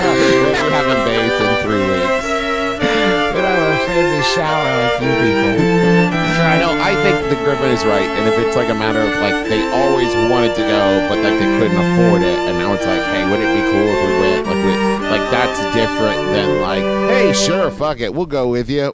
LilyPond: <<
  \new Staff \with { instrumentName = "violin" } { \time 4/4 \tempo 4 = 108 c''4 e''4 g''4 e''4~ | e''4 f''4 g''4 a''4 | f''4 g''4 a''4 g''4 | f''4 e''2. |
fis''4 a''2 g''4~ | g''4 a''2 g''4~ | g''4 a''4 ais''4 a''4~ | a''2 d''2 | }
  \new Staff \with { instrumentName = "violin" } { \time 4/4 g'4 c''4 d''4 c''4 | e''4 d''4 c''2 | d''4 ais'4 a'4 e''4 | a'1~ |
a'2 d''2 | c''2 d''2 | c''2 ais'4 dis''4 | d''4. c''8 b'2 | }
  \new Staff \with { instrumentName = "viola" } { \time 4/4 e'4 g'2~ g'8 c''8 | ais'4 a'4 g'4 f'8 g'8 | ais'4 e'4. d'4 cis'8 | d'4 cis'2. |
d'4 e'8 f'4. e'8 d'8 | e'4 f'2 e'8 d'8 | e'4 fis'4 g'2~ | g'4 fis'4 g'2 | }
  \new Staff \with { instrumentName = "cello" } { \time 4/4 c4 c'4 b4 c'4 | cis'4 d'4 e'4 f'4 | ais4 a8 g8 f4 e4 | d4 a2. |
d'4 c'4 ais2 | a8 g8 f4 ais2~ | ais4 a4 g4 d'8 c'8 | d'4 d4 g2 | }
>>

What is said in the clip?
well, we haven't bathed in three weeks. We don't have a fancy shower like you people. try. No, I think the Griffin is right. And if it's like a matter of like they always wanted to go, but like they couldn't afford it, and now it's like, hey, would it be cool if we went? Like we like that's different than like, hey, sure, fuck it, we'll go with you.